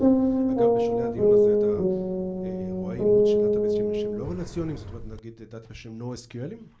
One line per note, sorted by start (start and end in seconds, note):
0.00 0.56 C4
0.56 1.16 A#3
1.17 1.77 G#3
1.78 2.98 F#3
2.98 4.18 G#3